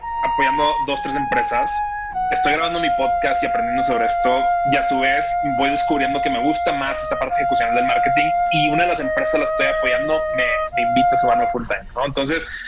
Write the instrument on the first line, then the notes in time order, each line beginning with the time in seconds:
flute
0.00 A#5
0.88 G#5
2.12 F#5
2.58 F5
6.84 D#5
7.29 F5
8.98 D#5
10.71 F5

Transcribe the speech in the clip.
apoyando dos, tres empresas estoy grabando mi podcast y aprendiendo sobre esto y a su vez voy descubriendo que me gusta más esta parte ejecucional del marketing y una de las empresas las estoy apoyando me, me invita a sumarme full time, ¿no? Entonces,